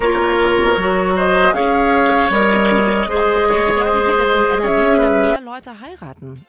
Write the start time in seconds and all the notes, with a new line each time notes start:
0.00 A#3 F4 A#4 C#5
0.76 F#3 F#4
1.16 C5 D#5
1.52 C#4 G#4 C#5 F5
2.30 G3 A#4 D#5
3.07 G#3 G#4 C5
3.47 C#5
3.84 C5
4.61 C#4 C#5 E5
4.97 B4